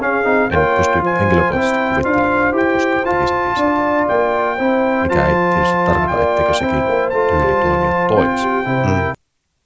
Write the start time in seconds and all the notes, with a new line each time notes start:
0.00 C#4 G#4 F5
0.24 C4 D#4
0.49 A#3 F4 C#5 G5
1.00 F3 C5 G#5
1.52 C4 E4 G5
2.03 D4 F4 F5
2.52 E4 G4 G5
3.04 F4 A5
3.56 D4 D5
4.08 A#3 G5
4.56 C4 E4 C5
5.09 F3 F4 A5
5.97 E5
6.07 D5 G5
6.14 A#3
6.59 C4 E4 C5
6.88 A#3
7.10 A3 F4 A5
7.42 G3
7.62 F3
8.15 C4 G5
8.40 G4
8.64 C3 E4 C5
8.87 A#4